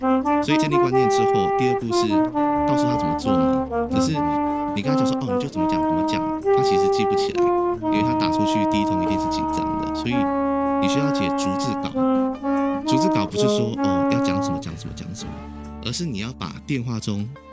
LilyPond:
\new Staff \with { instrumentName = "saxophone" } { \time 4/4 \tempo 4 = 131 c'8 d'8 dis'8 f'8 g'2 | f'8 dis'8 d'2 c'4 | ais8 c'8 d'4. c'4 b8 | dis'2 g'2 |
f'4 dis'2.~ | dis'2 cis'2~ | cis'2 c'4 cis'4 | dis'4 gis4 cis'2 | }